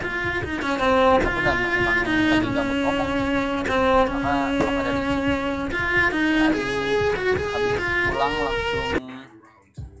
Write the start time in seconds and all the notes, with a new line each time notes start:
0.02 F4
0.44 D#4
0.62 C#4
0.79 C4
1.24 F4
2.05 D#4
2.43 C#4
3.68 C4
4.07 C#4
5.71 F4
6.11 D#4
6.53 G#4
7.16 F#4
7.36 G#4
7.78 F4
8.12 A#4